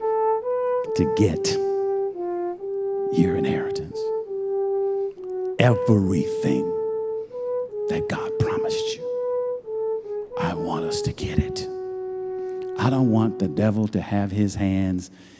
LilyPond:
\new Staff \with { instrumentName = "horn" } { \time 4/4 \tempo 4 = 140 a'4 b'4 a'4 g'4~ | g'4 f'4 g'2~ | g'4 a'4 g'2 | fis'4 b'4 a'2~ |
a'4 b'4 gis'4 a'4~ | a'4 b'4. a'4 gis'8 | b'8 a'8 gis'4 fis'2~ | fis'1 | }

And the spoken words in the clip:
to get your inheritance. Everything that God promised you. I want us to get it. I don't want the devil to have his hands,